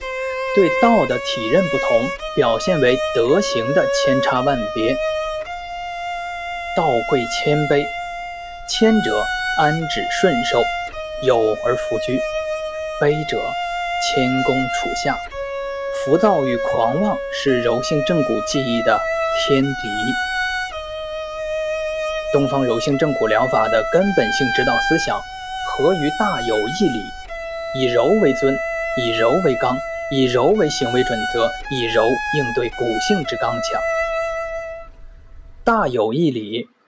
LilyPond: \new Staff \with { instrumentName = "violin" } { \time 4/4 \tempo 4 = 55 c''4 cis''4 dis''4 cis''4 | dis''4 f''2. | fis''4 f''4 dis''2 | f''2 cis''2 |
dis''4 e''4 fis''4 dis''4~ | dis''4 e''4 g''4 fis''4~ | fis''4 e''2. | fis''4 gis''4 fis''8 e''4. | }